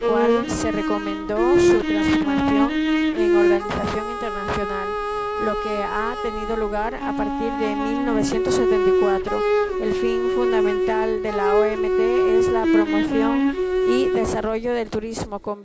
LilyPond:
\new Staff \with { instrumentName = "viola" } { \time 4/4 \tempo 4 = 133 ais4 dis'2 f'4 | dis'4 cis'4 dis'4 f'4 | gis'1~ | gis'2.~ gis'8 cis'8~ |
cis'2~ cis'8 fis'4.~ | fis'8 gis'4 fis'2~ fis'8~ | fis'4 gis'4 fis'2 | e'8 dis'8 cis'4 fis'2 | }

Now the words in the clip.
cual se recomendó su transformación en organización internacional, lo que ha tenido lugar a partir de 1974. El fin fundamental de la OMT es la promoción y desarrollo del turismo con